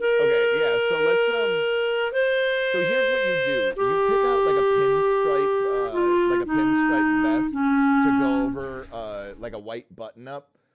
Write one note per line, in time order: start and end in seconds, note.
0.00 2.12 A#4
2.12 3.73 C5
3.76 5.90 G4
5.92 6.45 F4
6.45 7.50 D#4
7.50 8.58 C#4